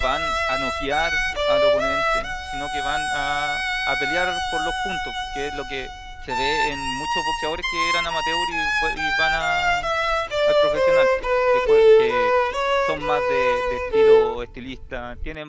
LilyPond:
\new Staff \with { instrumentName = "violin" } { \time 4/4 \tempo 4 = 134 e''2 fis''4 d''4 | e''4 fis''2.~ | fis''1~ | fis''2 a''4 ais''4~ |
ais''4 c'''4 ais''4 gis''4 | g''4 f''4 e''4 d''4 | c''4 b'4 a'4 b'4 | cis''4 b'2 a'4 | }